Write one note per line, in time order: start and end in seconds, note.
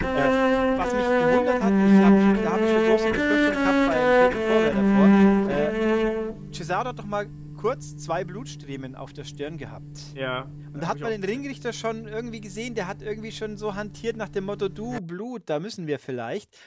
0.02 0.81 C4
0.82 1.60 B3
1.60 2.35 G3
2.35 3.14 A3
3.16 3.54 D4
3.54 3.92 C#4
3.92 4.31 B3
4.33 4.71 A3
4.71 5.50 G3
5.56 6.30 A3
6.30 14.98 D3